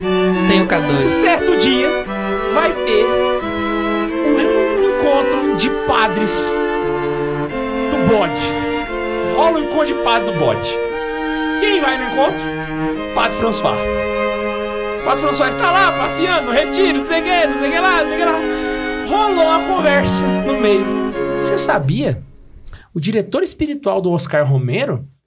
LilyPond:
<<
  \new Staff \with { instrumentName = "violin" } { \time 4/4 \tempo 4 = 88 a''4 g''4 fis''4 e''4 | d''4 e''4 c''4 b'4 | a'2. f''4~ | f''2 d''2 |
g''2. dis''4~ | dis''2 f''2~ | f''4 gis''2 fis''4 | f''4 dis''2 cis''4 | }
  \new Staff \with { instrumentName = "violin" } { \time 4/4 d''8 cis''8 b'4 a'8 d''8 b'4~ | b'2 a'4 g'4~ | g'4 f'2 c''4 | ais'4 c''4 ais'2~ |
ais'2. c''4~ | c''2 cis''2 | gis'1~ | gis'4 ais'4 gis'8 fis'8 f'4 | }
  \new Staff \with { instrumentName = "viola" } { \time 4/4 fis'8 e'8 d'8 e'8 fis'4 g'4 | fis'4 e'2 d'4~ | d'2. c'4 | d'4 f'2. |
dis'1 | gis'1 | cis'4 dis'8 cis'8 dis'2 | cis'2 c'4 gis4 | }
  \new Staff \with { instrumentName = "cello" } { \time 4/4 fis4 b8 cis'8 d'8 b8 g8 a8 | b4 gis4 a4 b8 c'8 | d'2 d4 a4 | ais4 a4 ais2 |
dis'2 dis4 gis4~ | gis2 cis2 | cis'4 c'2. | cis'4 fis4 gis4 cis4 | }
>>